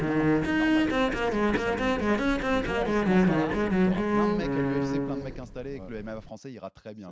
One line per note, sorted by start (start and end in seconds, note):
0.00 0.44 D#3
0.44 0.88 D#4
0.90 1.12 C4
1.13 1.32 A#3
1.32 1.54 G#3
1.56 1.78 A#3
1.78 2.00 C4
2.00 2.18 G#3
2.18 2.40 C#4
2.42 2.64 C4
2.65 2.86 A#3
2.86 3.06 G#3
3.06 3.27 F#3
3.27 3.49 D#3
3.53 3.70 G#3
3.70 3.92 F#3
3.96 4.40 G#3
4.40 5.27 C#3